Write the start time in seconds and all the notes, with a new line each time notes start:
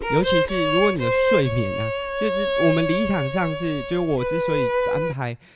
0.02 A#4
0.23 C5
0.48 C#5
0.99 C5
1.43 C#5
4.18 B4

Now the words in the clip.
尤其是如果你的睡眠啊，就是我们理想上是，就是我之所以安排